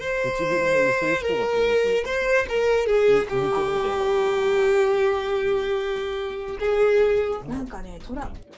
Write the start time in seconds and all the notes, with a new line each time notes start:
0.00 C5
1.21 A#4
2.05 C5
2.48 A#4
2.86 G#4
3.29 G4
6.59 G#4